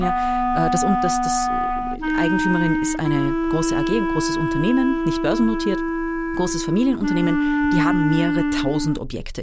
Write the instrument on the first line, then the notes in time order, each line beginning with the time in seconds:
clarinet
0.00 B3
1.99 D#4
3.00 E4
7.00 D4